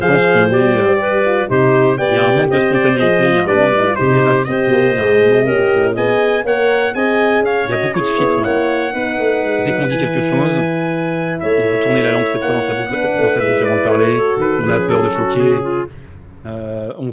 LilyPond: <<
  \new Staff \with { instrumentName = "trumpet" } { \time 4/4 \tempo 4 = 121 f''4 d''2 c''4 | g''4 dis''8 d''8 dis''4 d''4 | c''4 dis''2. | gis''4 fis''4 gis''4 f''8 dis''8 |
cis''4 fis''2. | gis''2. e''4~ | e''4 fis''2 e''8 d''8 | cis''4 b'4 a'4 gis'4 | }
  \new Staff \with { instrumentName = "clarinet" } { \time 4/4 c''2 b'4 g'4 | d''4 c''2 b'4 | g'4 c''2 ais'4 | dis''4 cis''4 dis''4 cis''4 |
gis'4 cis''4 b'2~ | b'2. cis''4~ | cis''2 b'2~ | b'8 a'4 gis'4 fis'4 f'8 | }
  \new Staff \with { instrumentName = "horn" } { \time 4/4 gis'4 g'4. f'8 dis'4 | g'2 gis'8 f'8 d'8 dis'16 f'16 | dis'4 g'4 gis'4 g'4 | gis'4 ais'4 gis'4. fis'8 |
e'2 dis'2 | e'1~ | e'2 d'4 e'4~ | e'8 fis'4 cis'2~ cis'8 | }
  \new Staff \with { instrumentName = "tuba" } { \time 4/4 f4 g2 c4 | b4 c'4 f4 g4 | c4 c'8 ais8 gis4 cis'4 | b4 ais4 c'4 cis'4~ |
cis'8 b8 ais4 b8 a8 gis8 fis8 | e2. a4~ | a4 ais4 b8 a8 gis4 | a4 dis8 f8 fis4 cis4 | }
>>